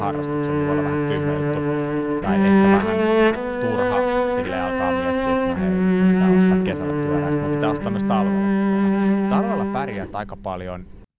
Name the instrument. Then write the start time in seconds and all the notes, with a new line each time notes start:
cello
0.00 D3
2.25 G3
2.81 A3
3.34 B3
4.46 C4
5.55 F#3
6.70 D3
7.79 G3